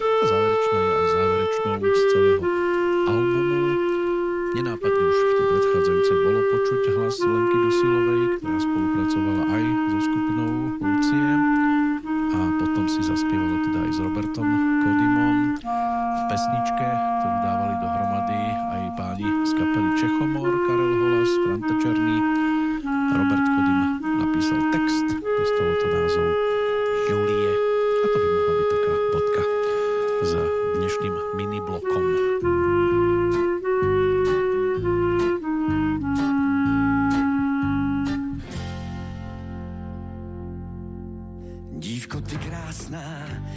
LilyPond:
\new Staff \with { instrumentName = "clarinet" } { \time 4/4 \tempo 4 = 50 a'4. g'8 f'2 | g'2 f'4 dis'4~ | dis'4 d'4 dis'2 | d'4 ais2. |
dis'4 f'4 dis'4 cis'4 | dis'4 gis'2.~ | gis'2~ gis'8 fis'8 f'4 | fis'4 f'8 dis'8 cis'2 | }